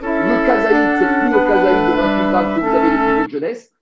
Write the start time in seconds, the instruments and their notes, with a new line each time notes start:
0.00 bassoon C#4, clarinet E4, oboe A4, flute E5
0.67 clarinet D4, bassoon D4, flute F#5
0.98 bassoon C#4
1.31 bassoon B3, oboe B4
1.66 bassoon A3
1.95 bassoon G3, flute E5
2.60 bassoon A3, clarinet C#4, oboe A4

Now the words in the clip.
le kazaït, c'est plus le kazaït de 28 grammes que vous avez depuis votre jeunesse,